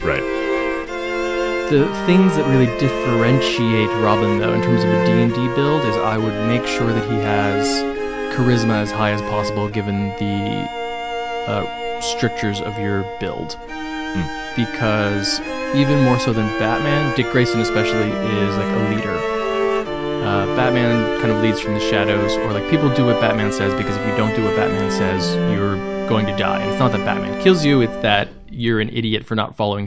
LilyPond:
<<
  \new Staff \with { instrumentName = "violin" } { \time 4/4 \tempo 4 = 68 c''4 f''4 dis''2 | cis''4 c''4 cis''4 dis''8 f''16 fis''16 | f''4 gis''2 f''4~ | f''2.~ f''8 g''8~ |
g''4. gis''4 g''4 f''8~ | f''8 e''2 d''4.~ | d''8 c''4 d''4 e''4.~ | e''8 d''2.~ d''8 | }
  \new Staff \with { instrumentName = "violin" } { \time 4/4 g'4 c''4 ais'4 c''4 | ais'4 a'4 ais'4 gis'4~ | gis'2 c''4 ais'4~ | ais'1~ |
ais'4. c''4 cis''4 d''8~ | d''4. cis''4 a'4.~ | a'4. g'2 a'8~ | a'4 g'2. | }
  \new Staff \with { instrumentName = "viola" } { \time 4/4 e'4 f'4 g'4 f'4~ | f'2. dis'4 | cis'4 dis'2 d'4~ | d'2.~ d'8 dis'8~ |
dis'2~ dis'8 e'4 f'8~ | f'8 ais'4 a'8 g'8 f'4.~ | f'8 e'4 d'4 c'4.~ | c'2 b2 | }
  \new Staff \with { instrumentName = "cello" } { \time 4/4 ais4 a4 g4 a4 | ais4 f4 ais4 c'4 | cis'4 c'4 gis4 ais4~ | ais2.~ ais8 dis'8~ |
dis'8 d'4 c'4 ais4. | a8 g4 a4 d4 d'8~ | d'8 a4 b4 c'8 b8 a8 | g8 f8 g2. | }
>>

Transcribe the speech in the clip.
Right. The things that really differentiate Robin, though, in terms of a D&D build, is I would make sure that he has charisma as high as possible given the uh, strictures of your build. Mm. Because even more so than Batman, Dick Grayson especially is like a leader. Uh, Batman kind of leads from the shadows, or like people do what Batman says because if you don't do what Batman says, you're going to die. And it's not that Batman kills you; it's that you're an idiot for not following